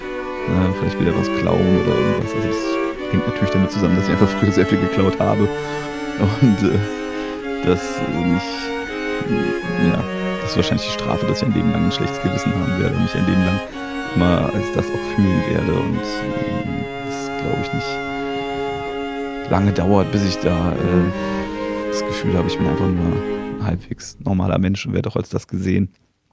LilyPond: <<
  \new Staff \with { instrumentName = "violin" } { \time 4/4 \tempo 4 = 81 b'4. cis''8 d''4 cis''4 | d''4 e''2 fis''4~ | fis''2 f''4. fis''8~ | fis''8 gis''4 dis''2 f''8~ |
f''4 fis''8 gis''4 fis''4 gis''8~ | gis''4. fis''8 f''2~ | f''2. dis''4 | cis''4 c''4 ais'4 gis'4 | }
  \new Staff \with { instrumentName = "violin" } { \time 4/4 fis'4 g'4 a'8 b'8 a'8 g'8 | fis'4 b'4 a'2~ | a'4 gis'2 ais'4 | gis'4 cis''4. c''4 cis''8~ |
cis''4. dis''4 cis''4.~ | cis''8 c''8 ais'8 c''4 gis'4.~ | gis'1~ | gis'8 ais'4 gis'4 g'8 dis'4 | }
  \new Staff \with { instrumentName = "viola" } { \time 4/4 d'4. e'8 fis'4 e'4 | d'2 cis'4 d'4~ | d'4 dis'4 cis'2 | dis'8 f'8 gis'8 ais'4 gis'4.~ |
gis'2~ gis'8 cis'8 dis'8 f'8~ | f'8 dis'8 cis'8 dis'4 cis'4.~ | cis'2. dis'4 | f'8 dis'4. cis'4 c'4 | }
  \new Staff \with { instrumentName = "cello" } { \time 4/4 b8 a8 g4 fis8 gis8 a8 ais8 | b8 a8 g4 a4 d4 | cis'4 c'4 cis'8 c'8 ais4 | c'8 cis'8 f8 fis8 dis8 gis4 cis8~ |
cis8 cis'4 c'4 ais4 gis8~ | gis2~ gis8 cis4.~ | cis4. cis'4. c'4 | f8 g8 gis4 dis4 gis,4 | }
>>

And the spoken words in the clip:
na, vielleicht will er was klauen oder irgendwas. Also das hängt natürlich damit zusammen, dass ich einfach früher sehr viel geklaut habe und äh, das äh, nicht, ja, das ist wahrscheinlich die Strafe, dass ich ein Leben lang ein schlechtes Gewissen haben werde, mich ein Leben lang immer als das auch fühlen werde und äh, das glaube ich nicht lange dauert, bis ich da äh, das Gefühl habe, ich bin einfach nur ein halbwegs normaler Mensch und werde auch als das gesehen.